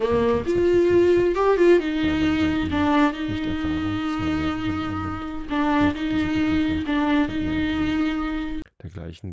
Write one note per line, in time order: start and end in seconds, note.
0.00 0.43 A#3
0.46 1.35 F4
1.35 1.57 G4
1.57 1.79 F4
1.79 2.69 D#4
2.70 3.12 D4
3.12 5.47 D#4
5.49 5.94 D4
5.94 6.84 D#4
6.86 7.28 D4
7.28 8.62 D#4